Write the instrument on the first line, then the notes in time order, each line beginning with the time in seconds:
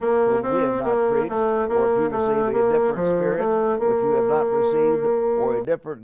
bassoon
0.00 A#3
0.42 C4
0.84 A#3
1.29 A3
1.68 A#3
2.11 A3
2.52 A#3
2.95 F3
3.37 A3
3.79 A#3